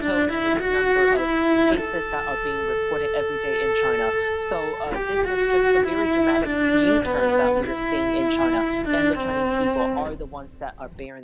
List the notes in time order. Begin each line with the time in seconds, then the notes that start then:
0.00 D4
0.28 E4
0.59 F#4
1.16 E4
1.76 A4
4.94 G4
5.24 F#4
5.84 E4
6.44 D4
7.04 B3
7.65 E4
8.85 D4
9.14 C4